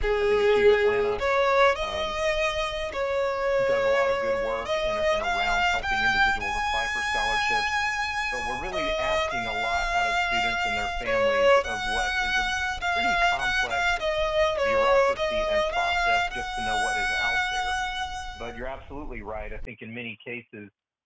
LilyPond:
\new Staff \with { instrumentName = "violin" } { \time 4/4 \tempo 4 = 103 gis'2 cis''4 dis''4~ | dis''4 cis''2. | dis''4 f''4 g''4 gis''4~ | gis''2. dis''4 |
f''2. cis''4 | fis''2 f''4 fis''8 f''8 | dis''4 cis''4 dis''4 f''4 | fis''1 | }